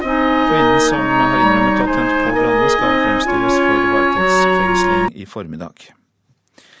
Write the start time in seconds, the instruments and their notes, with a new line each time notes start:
0.00 bassoon C4, clarinet D#4, oboe D#5
0.06 flute G#5
0.47 bassoon A#3
0.91 bassoon G#3, oboe C#5, flute A#5
1.41 bassoon G3
1.85 bassoon G#3, oboe C5, flute G#5
2.32 bassoon A#3, oboe D#5
2.57 clarinet G#4
2.78 bassoon C4, clarinet D#4
3.24 bassoon C#4, clarinet F4, oboe C#5
4.15 bassoon F#3, clarinet F#4, flute A#5
4.63 clarinet F4